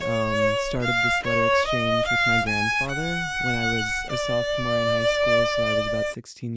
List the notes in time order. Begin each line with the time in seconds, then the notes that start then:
0.00 C#5
0.81 F5
1.25 C#5
1.65 D#5
2.05 F5
2.46 G#5
2.88 F#5
4.09 D5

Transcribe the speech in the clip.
um, started this letter exchange with my grandfather when I was a sophomore in high school, so I was about 16